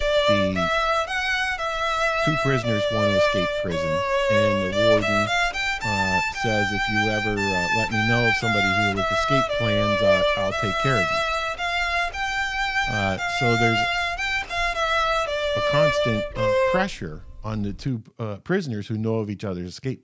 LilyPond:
\new Staff \with { instrumentName = "violin" } { \time 4/4 \tempo 4 = 114 d''4 e''4 fis''4 e''4~ | e''4 d''2 cis''4~ | cis''4 d''8 e''8 f''8 g''8 a''4 | g''2 a''4 g''4 |
f''4 e''4 d''2 | e''2 f''4 g''4~ | g''4 f''2 g''8 f''8 | e''4 d''2 c''4 | }